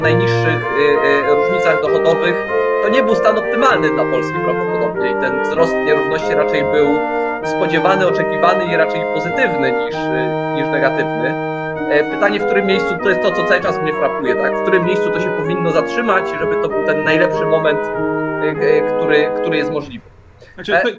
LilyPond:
<<
  \new Staff \with { instrumentName = "trumpet" } { \time 4/4 \tempo 4 = 97 d''4. dis''8 f''4 dis''4~ | dis''4 d''4 c''2 | ais'4 dis''4 f''2 | g''4 dis''4 f''2 |
g''2. fis''4 | f''4 dis''4 cis''4 dis''8 cis''8 | b'4 cis''2 dis''4 | cis''8 b'8 ais'4 gis'2 | }
  \new Staff \with { instrumentName = "horn" } { \time 4/4 f'4 ais'4 c''4 ais'4 | c''4. ais'4. a'4 | ais'8 a'8 g'4 c''4 ais'4~ | ais'2 c''4 ais'4~ |
ais'1 | gis'4 fis'8 gis'8 ais'2 | gis'4. f'8 g'8 gis'8 ais'4~ | ais'8 gis'4 g'8 dis'2 | }
  \new Staff \with { instrumentName = "trombone" } { \time 4/4 ais4 f'2 g'4 | f'4. g'16 gis'16 g'4 f'8 dis'8 | d'4 dis'2 d'4 | dis'8 d'8 dis'2 d'4 |
dis'2.~ dis'8 cis'8 | b8 cis'8 dis'8 f'8 fis'8 e'8 dis'4~ | dis'4 cis'4 e'4 dis'4~ | dis'2 b2 | }
  \new Staff \with { instrumentName = "tuba" } { \time 4/4 ais,4 ais4 a4 g4 | a4 ais4 dis4 f4 | g4 c'8 ais8 gis4 ais4 | dis4 g4 gis4 ais4 |
dis2. dis'4 | gis8 ais8 b4 fis4 g4 | gis8 fis8 f8 ais4 gis8 g8 dis8 | gis4 dis4 gis2 | }
>>